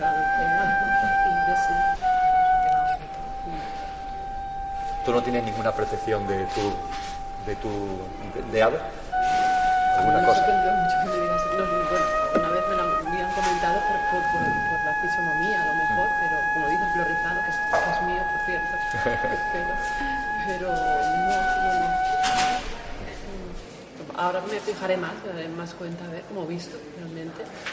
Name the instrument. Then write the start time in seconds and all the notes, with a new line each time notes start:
flute
0.00 G5
1.99 F#5
2.94 G5
9.09 F#5
11.05 D#5
13.04 G#5
20.65 F#5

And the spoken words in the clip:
dado el tema. Y yo sí. ¿Tú no tienes ninguna percepción de tu, de tu, de, de ave? ¿Alguna me cosa? ha sorprendido mucho que me digas. No, bueno, alguna vez me lo habían comentado por, por, por, por la fisonomía, a lo mejor, pero como dices, lo rizado, que es, que es mío, por cierto. pero, pero no, no, no. Ahora me fijaré más, me daré más cuenta a ver cómo he visto realmente.